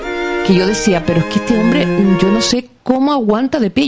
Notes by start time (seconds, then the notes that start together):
0.00 D4 F4 A#4 F5
0.52 D#4 G5
1.04 G#3 C5 G#5
1.51 F3 F4
2.03 A#3 A#4 C#5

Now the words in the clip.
que yo decía, pero es que este hombre, yo no sé cómo aguanta de pie,